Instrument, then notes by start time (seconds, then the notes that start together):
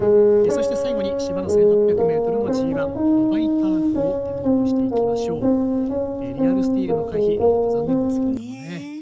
tuba
0.00 G#3
0.47 C#4
1.47 G#3
1.97 A#3
2.47 C4
2.71 C#4
2.95 D#4
3.95 C#4
4.43 C4
4.91 A#3
5.41 C4
5.89 C#4
6.37 C4
6.88 A#3
7.12 G#3
7.39 A#3
7.87 C4